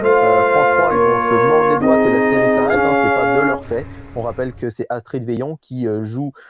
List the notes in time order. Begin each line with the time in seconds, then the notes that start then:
0.00 A3 F4 C5 F5
0.89 A#3 A#4 C#5
1.80 C4 D#4 G#4 D#5
2.68 C#4 F5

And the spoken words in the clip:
euh, France 3, ils vont se mordre les doigts que la série s'arrête. Hein, c'est pas de leur fait. On rappelle que c'est Astrid Veillon qui euh, joue